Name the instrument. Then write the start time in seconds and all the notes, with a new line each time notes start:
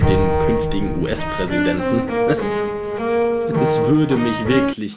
double bass
0.01 D#3
1.18 D#4
1.49 D4
1.78 C4
2.08 A#3
2.41 G#3
2.97 A#3
3.55 D#3
4.17 D#4
4.48 C#4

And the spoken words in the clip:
den künftigen US-Präsidenten. es würde mich wirklich